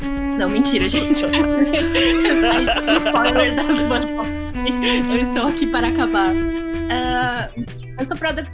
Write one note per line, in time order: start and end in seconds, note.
0.00 0.91 C#4
0.92 1.79 D4
1.79 2.70 E4
2.73 4.53 D4
4.53 5.44 B3
5.45 7.27 E4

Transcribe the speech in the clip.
Não, mentira, gente. spoiler das bandas. Eu estou aqui para acabar. Uh, eu sou product